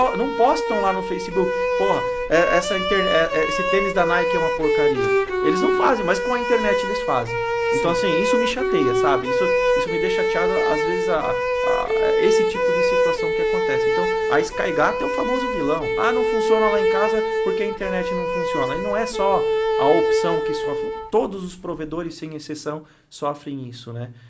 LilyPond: \new Staff \with { instrumentName = "violin" } { \time 4/4 \tempo 4 = 91 ais'2 b'4. cis''8 | d''4 cis''4 b'4 a'8 g'8 | fis'4 b'2 ais'4 | b'4 fis'4 b'4 a'4~ |
a'4 b'4 a'4 b'4 | a'2 b'2 | a'2. b'4~ | b'4 a'2. | }